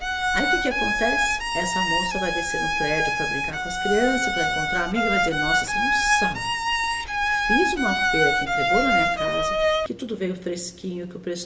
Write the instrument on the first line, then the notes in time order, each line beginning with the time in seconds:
violin
0.00 F#5
0.71 G#5
1.40 A#5
2.10 G#5
3.52 F#5
4.94 F5
5.31 F#5
5.67 G#5
6.35 A#5
7.07 G#5
7.76 F#5
8.46 F5
9.16 D#5